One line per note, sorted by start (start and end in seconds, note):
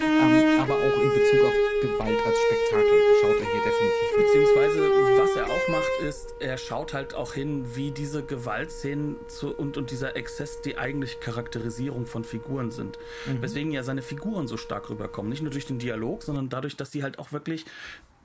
0.00 0.65 D#4
0.66 2.02 G#4
2.05 2.72 A#4
2.72 3.40 G#4
3.43 4.11 A#4
4.11 4.78 G#4
4.78 5.46 G4
5.47 6.13 C5
6.13 16.36 A#4